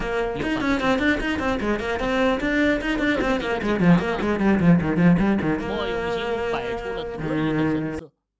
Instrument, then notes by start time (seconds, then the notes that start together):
cello
0.00 A#3
0.42 D#4
0.61 C#4
0.80 C4
0.99 D4
1.20 D#4
1.39 C4
1.60 G#3
1.79 A#3
1.99 C4
2.40 D4
2.81 D#4
2.98 D4
3.20 C4
3.41 A#3
3.62 G#3
3.79 F3
3.98 A#3
4.21 G#3
4.39 G3
4.60 F3
4.81 D#3
4.97 F3
5.19 G3
5.41 D#3
5.59 A#3
7.18 D#3